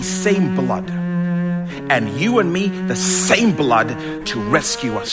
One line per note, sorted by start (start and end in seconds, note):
0.00 0.84 F#3
0.85 1.70 F3
1.71 2.53 C#3
2.53 3.37 F#3
3.37 4.21 D#3
4.23 4.64 G#3
4.64 5.06 A#3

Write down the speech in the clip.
same blood. And you and me, the same blood to rescue us